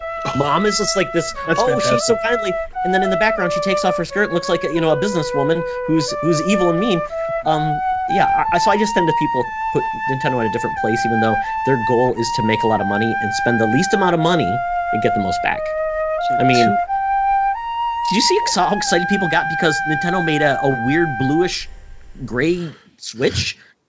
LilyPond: \new Staff \with { instrumentName = "flute" } { \time 4/4 \tempo 4 = 89 e''2 cis''8 d''8 e''4 | fis''8 e''8 d''4 cis''4 b'4~ | b'4 d''4. e''8 fis''4 | g''8 a''8 ais''4 a''2 |
g''4 a''4 ais''4 g''4~ | g''4 f''2 dis''4 | f''4 g''4 ais''4. gis''8 | g''1 | }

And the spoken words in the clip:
Mom is just like this. That's oh, she's so kindly, and then in the background she takes off her skirt and looks like you know a businesswoman who's who's evil and mean. Um, yeah. I, so I just tend to people put Nintendo in a different place, even though their goal is to make a lot of money and spend the least amount of money and get the most back. Like I mean, two- Did you see how excited people got because Nintendo made a, a weird bluish gray Switch?